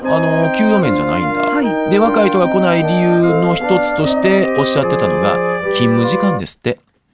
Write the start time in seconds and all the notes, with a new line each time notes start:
0.00 C4 D#4 C5 G#5
0.43 G5
0.83 D4 F4 F5
1.20 A#4
1.60 D#4 G5
2.02 D4 F4
2.40 C4 D#4 D#5
2.79 A#3 D4
3.20 C4 F5
3.26 A3
3.58 B3 D4
3.65 D5
4.01 C4 D#4 D#5
4.42 G4 C5
4.81 F3 G#4 D5
5.61 G3 G4 B4
6.02 F4